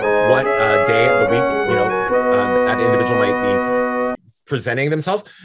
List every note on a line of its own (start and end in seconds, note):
0.00 0.41 G#3
0.00 0.41 D#4
0.00 0.42 C5
0.00 0.43 G#5
0.41 1.04 C#4
0.41 1.25 G#4
0.41 1.65 C#5
0.41 0.86 E5
0.86 1.28 F5
1.07 1.27 B3
1.26 1.48 A#3
1.26 1.68 C#4
1.26 1.89 F#5
1.50 1.65 G#3
1.65 2.07 F#3
1.65 4.15 F#4
1.65 1.86 B4
1.89 2.05 A#4
1.89 2.10 G#5
2.05 4.15 B3
2.05 4.14 B4
2.12 4.15 D#5